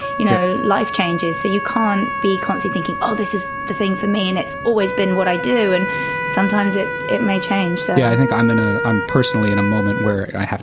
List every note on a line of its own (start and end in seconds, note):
0.00 4.79 C#5
4.79 8.00 B4
8.01 9.08 A#4
9.08 10.15 B4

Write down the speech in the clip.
you know, life changes. So you can't be constantly thinking, oh, this is the thing for me and it's always been what I do. And sometimes it, it may change. So, Yeah, I think I'm in a I'm personally in a moment where I have